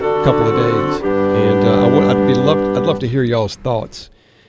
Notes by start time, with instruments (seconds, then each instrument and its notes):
0.00 cello D3, trombone D4, violin F#4, clarinet A4
0.49 trombone C4
1.00 cello G2, trombone B3, violin D4, clarinet G4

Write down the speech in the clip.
couple of days, and uh, I would I'd be loved I'd love to hear y'all's thoughts.